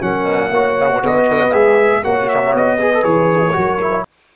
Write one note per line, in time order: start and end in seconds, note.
0.00 0.50 F#3
0.00 0.50 C#4
0.00 0.52 A#4
0.00 1.03 F#5
0.50 1.00 A#3
0.50 1.52 F#4
0.50 1.00 C#5
1.00 1.53 B3
1.00 2.01 B4
1.00 1.53 D#5
1.52 2.03 G#3
1.52 2.02 G#4
1.52 2.03 E5
2.03 2.53 A#3
2.03 2.79 F#4
2.03 2.78 C#5
2.03 2.28 F#5
2.28 2.53 E5
2.53 3.04 B3
2.53 3.03 D#5
2.78 2.92 G#4
2.78 3.53 B4
2.93 3.03 A4
3.03 3.54 E3
3.03 3.52 G#4
3.03 4.04 C#5
3.52 4.04 F#3
3.52 3.77 F#4
3.52 4.04 A#4
3.81 4.04 E4